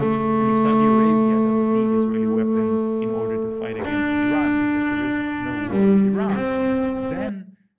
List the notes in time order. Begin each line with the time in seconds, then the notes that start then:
0.00 A3
3.84 D4
5.70 G3
6.35 C4